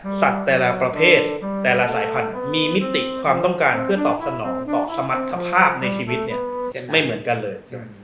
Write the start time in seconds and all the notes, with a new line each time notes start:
0.03 G3
0.48 F#3
0.92 D3
1.40 G3
1.86 A3
2.32 B3
2.79 C4
3.26 F3
3.70 C4
3.95 D4
4.19 E4
4.42 C4
4.66 D4
4.88 E4
5.11 C4
5.33 F3
5.80 G3
6.06 A3
6.28 B3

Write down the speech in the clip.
สัตว์แต่ละประเภทแต่ละสายพันธุ์มีมิติความต้องการเพื่อตอบสนองต่อสมรรถภาพในชีวิตเนี่ยเช่นนั้นไม่เหมือนกันเลยอืม